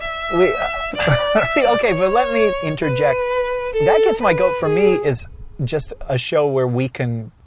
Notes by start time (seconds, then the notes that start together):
0.00 E5
0.95 D5
1.38 E5
1.61 D5
1.85 C#5
2.81 B4
3.72 A4
4.20 B4
4.63 G#4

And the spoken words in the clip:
we uh, see. Okay, but let me interject. That gets my goat for me is just a show where we can